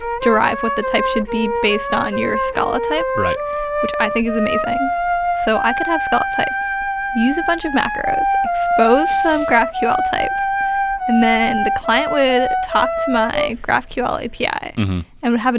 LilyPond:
\new Staff \with { instrumentName = "flute" } { \time 4/4 \tempo 4 = 142 ais'8 c''8 cis''4 c''4 ais'4 | cis''4 c''4 ais'4 c''4 | d''2 dis''4 f''4~ | f''4 g''2.~ |
g''2 gis''4 g''4 | f''4 g''4 e''4 fis''4 | g''2 fis''4 g''4 | e''4 fis''4 e''4. d''8 | }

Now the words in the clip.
derive what the type should be based on your Scala type, Right. which I think is amazing. So I could have Scala types, use a bunch of macros, expose some GraphQL types, and then the client would talk to my GraphQL API hmm and would have a